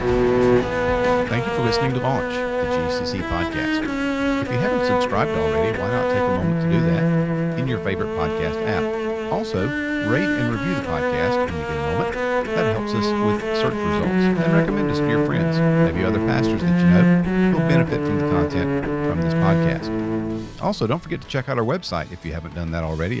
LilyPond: \new Staff \with { instrumentName = "cello" } { \time 4/4 \tempo 4 = 94 b,4 b4 ais4 b4~ | b4 e'8 dis'8 cis'4 b4 | a4 b4 e2 | a2. d'4~ |
d'8 cis'8 b4 ais4 b8 a8 | gis4 a8 gis8 fis8 e8 d4 | e4 a,4 f4 fis8 e8 | d4 cis8 d8 e4 a,4 | }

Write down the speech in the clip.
Thank you for listening to Launch, the GCC podcast. If you haven't subscribed already, why not take a moment to do that in your favorite podcast app? Also, rate and review the podcast when you get a moment. That helps us with search results and recommend us to your friends, maybe other pastors that you know who will benefit from the content from this podcast. Also, don't forget to check out our website if you haven't done that already.